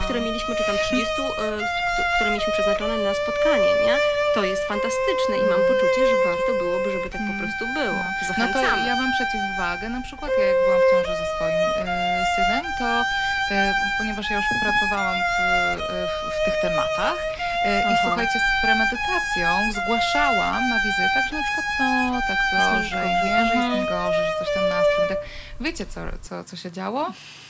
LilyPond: \new Staff \with { instrumentName = "violin" } { \time 4/4 \tempo 4 = 76 dis''2 f''4 dis''8 d''8~ | d''2 c''2~ | c''4 g''2.~ | g''4 c''4 dis''4 f''4 |
g''2 gis''4 f''4 | dis''2 f''4 g''4 | gis''4 f''4 g''4 gis''4 | g''4 f''4 dis''4 d''4 | }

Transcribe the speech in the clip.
które mieliśmy, czy tam 30, y, st- które mieliśmy przeznaczone na spotkanie, nie? To jest fantastyczne i mam poczucie, że warto byłoby, żeby tak po prostu było. No. no Zachęcamy. to ja mam przeciwwagę. Na przykład ja jak byłam w ciąży ze swoim y, synem, to y, ponieważ ja już pracowałam w, w, w tych tematach y, i słuchajcie, z premedytacją zgłaszałam na wizytach, że na przykład no tak gorzej, gorzej. nie, że jest Mhm. mi gorzej, że coś ten nastrój. Tak. Wiecie co, co, co się działo?